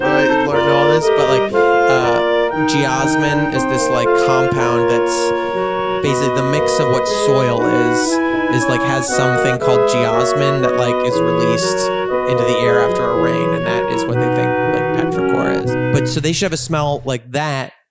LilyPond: <<
  \new Staff \with { instrumentName = "clarinet" } { \time 4/4 \tempo 4 = 119 c''4 d''4 dis''4 f''4 | d''4 g''2. | f''4 cis''2. | dis''2. fis''4 |
gis''2 fis''4 e''4~ | e''4 dis''4 cis''2 | dis''2 cis''2 | b'2 ais'4 b'4 | }
  \new Staff \with { instrumentName = "saxophone" } { \time 4/4 g'8 a'8 ais'2 c''4 | ais'2. c''4~ | c''4 ais'2. | b'1~ |
b'4 cis''4 dis''4 b'4 | cis''4. b'4. ais'4 | b'2. ais'4 | fis'1 | }
  \new Staff \with { instrumentName = "clarinet" } { \time 4/4 dis'4 f'4 g'4 f'4~ | f'4 dis'2. | f'2. fis'4~ | fis'2 gis'4 fis'4 |
e'2 fis'4 gis'4 | fis'2 gis'4 fis'4~ | fis'4 gis'2 fis'8 e'8 | dis'2 cis'4 dis'4 | }
  \new Staff \with { instrumentName = "tuba" } { \time 4/4 c'4 ais4 a8 g8 a4 | ais4 dis4 dis'8 d'8 c'8 ais8 | a4 ais2 fis4 | b4 ais4 gis4 dis'4 |
e'8 dis'8 cis'4 b8 ais8 gis4 | ais4 b4 e4 fis4 | b8 ais8 gis8 fis8 e4 fis4 | b,4 dis8 e8 fis4 b,4 | }
>>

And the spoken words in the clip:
I learned know all this, but like uh geosmin is this like compound that's basically the mix of what soil is is like has something called geosmin that like is released into the air after a rain and that is what they think like petrichor is but so they should have a smell like that